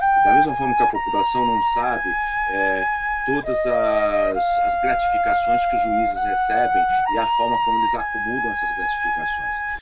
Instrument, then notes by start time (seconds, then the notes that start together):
flute
0.00 G5
0.46 G#5
0.93 A#5
1.83 G#5
3.43 D#5
4.34 F5
6.14 F#5
7.05 A#5
7.97 G#5